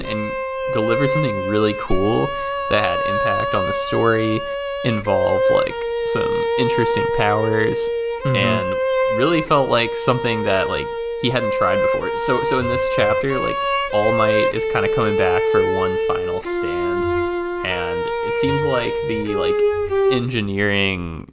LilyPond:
\new Staff \with { instrumentName = "violin" } { \time 4/4 \tempo 4 = 95 c''2. cis''4~ | cis''1 | c''4 ais'2.~ | ais'4 c''2 ais'4~ |
ais'2 c''4 ais'4 | c''4 cis''4 c''4 a'4~ | a'2 f'2 | ais'2~ ais'8 gis'4 g'8 | }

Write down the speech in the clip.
and delivered something really cool that had impact on the story, involved like some interesting powers, and really felt like something that like he hadn't tried before. So so in this chapter, like All Might is kind of coming back for one final stand, and it seems like the like engineering